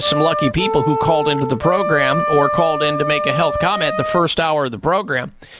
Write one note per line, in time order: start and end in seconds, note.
0.00 0.53 D5
0.55 1.60 A4
1.60 3.69 D5
3.69 4.22 D#5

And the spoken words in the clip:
some lucky people who called into the program or called in to make a health comment the first hour of the program,